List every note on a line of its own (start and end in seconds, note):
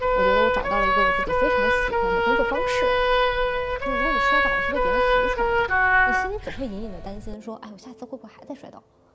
0.00 0.63 B4
0.63 1.26 C#5
1.28 1.91 B4
1.91 2.53 A#4
2.53 3.79 B4
3.80 4.74 C#5
4.74 5.36 B4
5.36 5.68 A#4
5.68 6.31 F#4